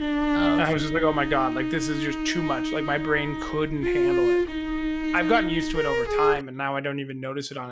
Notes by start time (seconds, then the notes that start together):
0.00 D4
0.66 D#4
3.82 F4
4.47 D#4
5.74 A#4
6.06 G#4